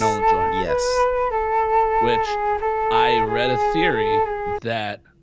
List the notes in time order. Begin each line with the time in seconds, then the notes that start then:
0.00 A4
0.66 B4
1.30 A4
2.25 G#4
2.61 A4
3.26 G#4
3.92 A4
4.25 G#4